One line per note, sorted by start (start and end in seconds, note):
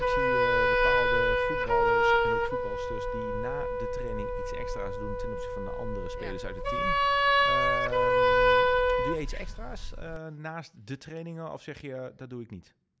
0.00 1.67 B4
1.68 2.49 A#4
2.49 6.64 B4
6.64 7.89 C#5
7.91 9.16 B4